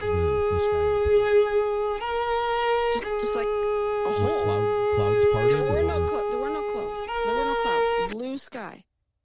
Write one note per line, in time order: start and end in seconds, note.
0.00 2.00 G#4
2.00 3.01 A#4
3.03 7.07 G#4
7.07 8.08 A#4